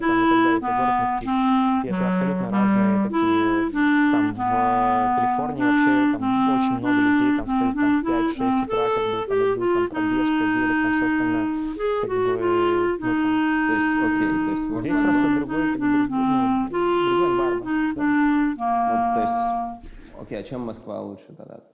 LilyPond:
\new Staff \with { instrumentName = "clarinet" } { \time 4/4 \tempo 4 = 97 e'4 b4 c'4 fis4 | g4 e'4 d'4 b4~ | b4 d'4 c'4 d'4 | c'8 d'8 e'8 c'8 a'4 g'8 f'8 |
dis'2. gis'8 fis'8 | f'4 dis'2. | d'4 dis'8 d'8 c'4 f'4~ | f'8 dis'8 d'4 ais2 | }